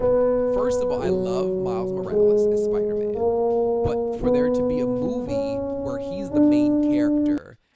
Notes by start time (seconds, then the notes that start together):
0.00 B3
1.02 F#3
2.09 G#3
3.14 A#3
4.22 B3
5.26 C#4
6.32 D4